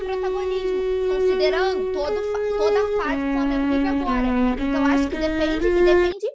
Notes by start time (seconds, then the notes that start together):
0.00 F#4
2.04 G#4
3.05 C#4
4.06 B3
4.58 C#4
5.12 D#4
5.60 F4